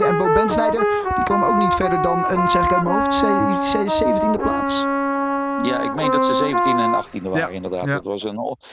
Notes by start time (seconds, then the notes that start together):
0.00 G#4
0.24 A4
0.49 D#4
0.77 G#4
1.04 F#4
1.29 F4
1.81 F#4
2.35 F4
2.85 C#4
3.86 D#4
4.40 C#4
6.01 C4
6.52 F4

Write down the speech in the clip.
En Bo Bensnijder, die kwam ook niet verder dan een, zeg ik uit mijn hoofd, 17e plaats. Ja, ik meen dat ze 17 en 18 waren inderdaad. Het was een,